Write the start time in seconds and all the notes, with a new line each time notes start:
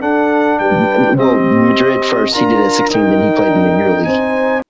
0.00 D4 A4 F#5
0.58 G3 B4 G5
1.15 C4 G4 D#5
2.32 D4 F4 A#4 A#5
2.90 D#4 G5
3.47 D4
4.04 C4 C5 G#5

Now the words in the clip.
Well, Madrid first, he did at 16, then he played in the EuroLeague.